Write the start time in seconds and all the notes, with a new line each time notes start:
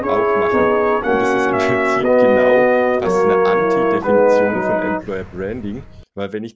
0.00 C#4 E4 G#4 C#5
0.52 B3 D#4
1.02 A#3 C#4 F#4 F#5
1.52 E5
2.01 B3 D#5
3.01 F#3 A#3 C#5
3.56 E4
4.02 G#3 B3 D#4 B4
4.52 F#3 D#4